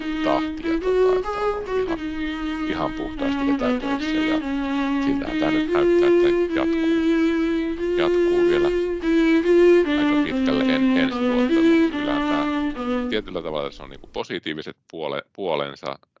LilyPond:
\new Staff \with { instrumentName = "viola" } { \time 4/4 \tempo 4 = 146 dis'4. e'8 fis'4 gis'4 | fis'8 e'16 dis'2. cis'16~ | cis'8. b8 cis'8 dis'4 cis'4~ cis'16~ | cis'8. dis'4 f'2 e'16~ |
e'2. f'4~ | f'2 e'4 f'4 | d'4 c'2 b4 | e'4 d'2 b4 | }